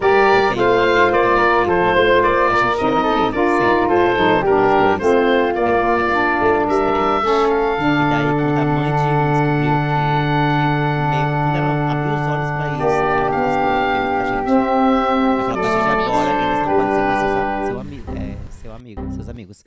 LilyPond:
<<
  \new Staff \with { instrumentName = "oboe" } { \time 4/4 \tempo 4 = 108 d''4 f''4 d''4 c''4 | d''4 dis''4 d''4 c''4 | ais'4 c''4 d''2 | e''4. f''4. fis''4~ |
fis''1~ | fis''2. d''4 | f''2 e''2 | d''4 c''4 b'2 | }
  \new Staff \with { instrumentName = "flute" } { \time 4/4 ais'4 c''4. ais'8 a'8 c''8~ | c''8 ais'4 a'8 ais'4 a'4 | g'4 f'2. | ais'4 a'2.~ |
a'1~ | a'2. g'4~ | g'1 | a'2 g'2 | }
  \new Staff \with { instrumentName = "saxophone" } { \time 4/4 g'4 f'2.~ | f'4 dis'4 f'4. dis'8 | d'4 c'4 ais4 d'4~ | d'4 cis'4 d'2~ |
d'1~ | d'1~ | d'2 c'2 | a4 d'2. | }
  \new Staff \with { instrumentName = "tuba" } { \time 4/4 g4 a4 ais4 f8 a8 | ais4 c'4 d'8 dis'8 f'8 f8 | g4 a4 ais4. a8 | g4 a4 d2~ |
d1~ | d2. ais4 | b2 c'2 | fis2 g2 | }
>>